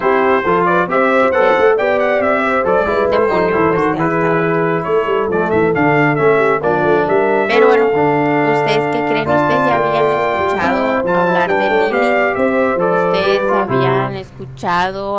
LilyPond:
<<
  \new Staff \with { instrumentName = "trumpet" } { \time 4/4 \tempo 4 = 136 c''4. d''8 e''4 fis''4 | g''8 fis''8 e''4 d''4 c''4~ | c''4 b'2 cis''4 | d''8 e''8 f''4 e''4 d''4 |
e''4. f''2~ f''8~ | f''4 a''4 g''2~ | g''4 a''4 g''4 f''4 | e''4 d''2 c''4 | }
  \new Staff \with { instrumentName = "horn" } { \time 4/4 g'4 a'8 b'8 c''2 | d''4. c''4 b'4 a'8~ | a'4 gis'2 a'4~ | a'2~ a'8 g'8 f'4 |
ais'4 a'2.~ | a'4 d''2. | c''2 b'8 cis''8 d''4 | c''2 b'4 g'4 | }
  \new Staff \with { instrumentName = "trombone" } { \time 4/4 e'4 f'4 g'4 a'4 | g'2 a'8 e'4 dis'8 | e'8 fis'8 e'2. | a4 d'4 cis'4 d'4~ |
d'4 cis'4 d'2~ | d'4 f'2. | e'4 f'8 e'8 d'4 g'4~ | g'4 a'4 g'8 f'8 e'4 | }
  \new Staff \with { instrumentName = "tuba" } { \time 4/4 c'4 f4 c'4 b8 a8 | b4 c'4 fis8 gis8 a8 f8 | e8 dis8 e2 a8 g8 | f8 e8 d4 a4 ais8 a8 |
g4 a4 d2~ | d4 d'8 c'8 ais8 a8 ais8 g8 | c'4 f4 g8 a8 b4 | c'4 f4 g4 c4 | }
>>